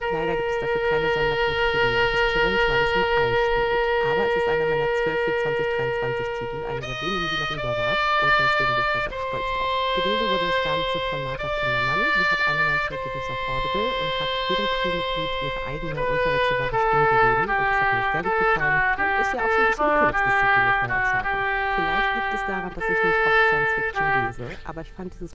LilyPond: \new Staff \with { instrumentName = "oboe" } { \time 4/4 \tempo 4 = 79 ais'1~ | ais'1~ | ais'4 dis''4 d''2 | c''2. d''4~ |
d''4 c''2.~ | c''4 b'4 a'4 g'4 | a'8 fis'8 g'8 a'8 d'8 g'4 fis'8 | g'2 a'4. g'8 | }